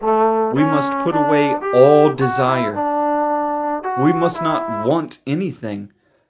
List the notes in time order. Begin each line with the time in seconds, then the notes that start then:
0.01 A3
0.57 C#4
1.11 D4
1.61 G4
2.20 F#4
2.46 E4
2.74 D4
3.83 F#4
4.34 E4